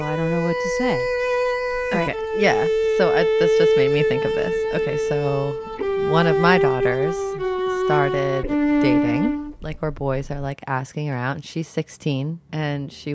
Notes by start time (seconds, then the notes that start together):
0.00 B4
2.11 A4
5.80 G4
7.37 F#4
8.46 D4